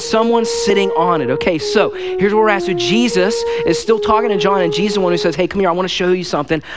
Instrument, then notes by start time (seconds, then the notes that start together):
horn
0.00 A#4
1.57 G#4
1.92 F#4
2.31 F4
3.07 A#4
3.84 G#4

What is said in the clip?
someone sitting on it. Okay, so here's where we're at. So Jesus is still talking to John, and Jesus is the one who says, Hey, come here, I want to show you something.